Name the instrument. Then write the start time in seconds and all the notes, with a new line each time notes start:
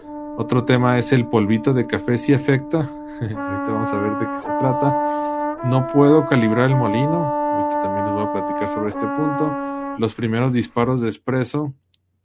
trombone
0.00 D4
3.33 C#4
4.45 D4
5.57 E4
6.67 D4
8.90 C#4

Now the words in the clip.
Otro tema es el polvito de café, si afecta. Ahorita vamos a ver de qué se trata. No puedo calibrar el molino. Ahorita también les voy a platicar sobre este punto. Los primeros disparos de espresso